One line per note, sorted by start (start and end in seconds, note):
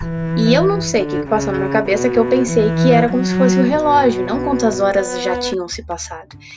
0.01 0.94 E3
0.96 1.26 D3
1.26 1.85 C#3
1.85 2.46 B2
2.46 3.08 E3
3.09 3.70 F#3
3.70 4.93 B2
4.95 5.54 B3